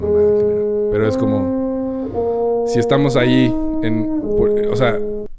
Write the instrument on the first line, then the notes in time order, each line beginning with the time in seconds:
tuba
0.00 G#3
1.02 C4
2.13 A#3
3.16 D#4
4.22 G#3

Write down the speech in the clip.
mamada en general, pero es como si estamos ahí en por- o sea,